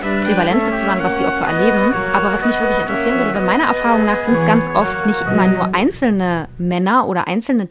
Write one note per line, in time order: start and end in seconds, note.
0.00 0.48 G3
0.00 0.50 D4
0.00 0.50 B4
0.00 0.24 E5
0.24 0.48 G5
0.48 0.96 A3
0.48 1.46 C#4
0.48 0.71 A4
0.48 0.99 E5
0.71 0.94 G4
0.96 1.43 A#3
0.96 3.85 F#4
0.96 1.46 F#5
1.45 1.92 B3
1.45 1.92 D#5
1.92 2.42 F#3
1.92 2.40 A#3
1.92 2.39 C#5
2.40 2.87 B3
2.40 2.88 B3
2.40 2.88 D#5
2.87 3.35 A#3
2.87 3.35 C#4
2.87 3.34 E5
3.34 3.82 B3
3.34 4.80 B3
3.34 4.30 D#5
3.82 4.29 G#3
3.82 4.79 G#4
4.31 4.78 E3
4.31 5.25 C#5
4.78 5.25 F#3
4.78 5.26 A#3
4.78 5.75 F#4
5.25 5.73 B2
5.25 5.74 F#3
5.25 5.72 D#5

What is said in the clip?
Prävalenz sozusagen, was die Opfer erleben. Aber was mich wirklich interessieren würde, mhm. weil meiner Erfahrung nach sind es ganz oft nicht immer nur einzelne Männer oder einzelne